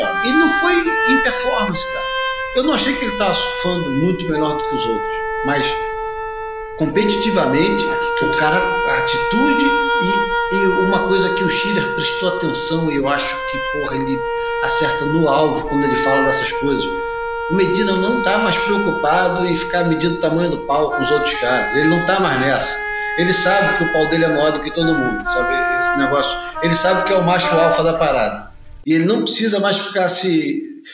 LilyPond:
\new Staff \with { instrumentName = "oboe" } { \time 4/4 \tempo 4 = 69 g'4 a'8 b'8 c''4 b'4~ | b'4 a'2. | ais'1~ | ais'2. c''4 |
ais'2 a'4 ais'4~ | ais'1 | f'8 gis'4 g'8 gis'2~ | gis'8 fis'8 f'4. dis'4 d'8 | }